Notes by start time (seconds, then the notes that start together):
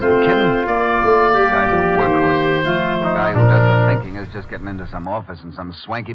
0.00 A3 C4 F4 C5
0.66 A#3 D5
1.03 A3
1.33 G3 G4
1.71 F3
1.99 D#3 C5
2.63 F3 A3 F4
3.03 D#4
3.34 A#2 F3 D4 A#4